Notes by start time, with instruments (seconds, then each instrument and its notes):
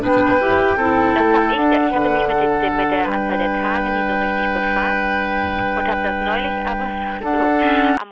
0.00 bassoon B3, clarinet D4, oboe B4, flute G5
0.39 bassoon E4, clarinet G4
0.76 bassoon C4, clarinet E4, oboe A4
1.17 bassoon A3
1.53 clarinet D4, bassoon D4, flute F#5
1.91 bassoon D3, oboe B4
2.28 oboe A4
3.03 bassoon G3, oboe B4, flute G5
7.21 bassoon D4, oboe A4, flute F#5
7.62 clarinet C#4